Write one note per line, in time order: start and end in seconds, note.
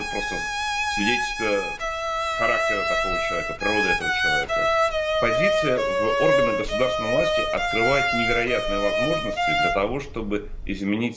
0.00 1.78 G#5
1.79 3.57 E5
3.60 4.00 G#5
4.00 4.44 F#5
4.48 4.90 E5
4.90 5.77 D#5
5.77 6.66 C#5
6.68 7.56 D#5
7.56 8.45 F5
8.47 9.35 D#5
9.35 9.80 F5